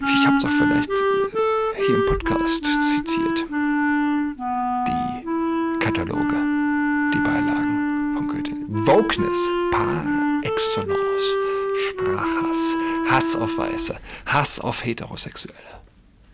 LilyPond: \new Staff \with { instrumentName = "clarinet" } { \time 4/4 \tempo 4 = 138 cis'4 d'4 g'4 a'4 | g'4 e'4 d'4 e'4 | d'2 b2 | e'2 d'2~ |
d'1 | e'4 f'2 d'4 | a'4 g'2~ g'8 fis'8 | e'1 | }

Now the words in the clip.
ich habe es auch vielleicht äh, hier im Podcast zitiert. Die Kataloge, die Beilagen von Goethe. Wokeness par excellence. Sprachhass, Hass auf Weiße, Hass auf Heterosexuelle.